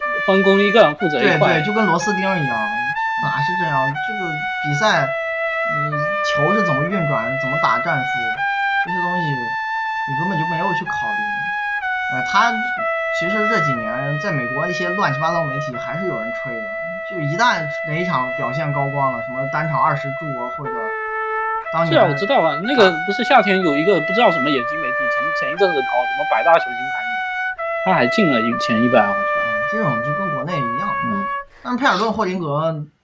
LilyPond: \new Staff \with { instrumentName = "trumpet" } { \time 4/4 \tempo 4 = 61 d''4 fis''4 gis''4 a''4 | fis''4 e''4 d''4 e''4 | fis''8 g''8 a''2 gis''4 | fis''4 e''4 dis''2 |
e''1~ | e''4 a'4 e''4 fis''4 | e''4 d''4 g''4 fis''4 | e''4 d''2 cis''4 | }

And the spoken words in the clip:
分工一个人负责一块，对对，就跟螺丝钉一样，哪是这样？这个比赛。你球是怎么运转，怎么打战术，这些东西你根本就没有去考虑。哎，他其实这几年在美国一些乱七八糟媒体还是有人吹的，就一旦哪一场表现高光了，什么单场二十助啊，或者当年是啊，我知道啊，那个不是夏天有一个不知道什么野鸡媒体前前一阵子搞什么百大球星排名，他还进了前一百好像。这种就跟国内一样，嗯，但是佩尔顿、霍林格